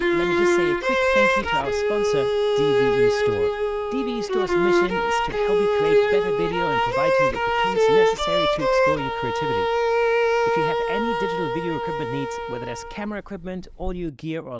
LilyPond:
\new Staff \with { instrumentName = "violin" } { \time 4/4 \tempo 4 = 147 f'2 c''4. ais'8 | gis'1~ | gis'2~ gis'8 fis'8 f'4 | ais'4 gis'2. |
ais'4 c''4 ais'4 a'4 | d''4 c''4 ais'2~ | ais'1~ | ais'1 | }